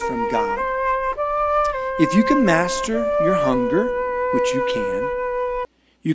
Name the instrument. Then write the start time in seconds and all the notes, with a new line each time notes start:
flute
0.00 A#4
0.56 C5
1.16 D5
1.72 C5
2.93 D5
3.50 B4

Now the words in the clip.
from God. If you can master your hunger, which you can, you